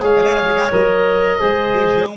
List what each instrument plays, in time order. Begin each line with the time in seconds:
0.00 tuba G#3, trombone G#4, clarinet C#5, oboe F5
0.71 tuba F#3, trombone A#4, oboe D#5
1.38 tuba G#3, trombone G#4, clarinet C5